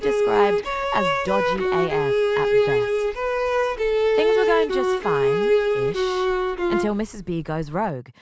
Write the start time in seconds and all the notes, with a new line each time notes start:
0.00 G#4
0.64 C#5
1.26 B4
1.59 F#4
1.89 G#4
3.14 B4
3.78 A4
4.69 F#4
5.03 G#4
5.94 F#4
6.57 F4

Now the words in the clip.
described as dodgy AF at best. Things were going just fine ish until Mrs. B goes rogue.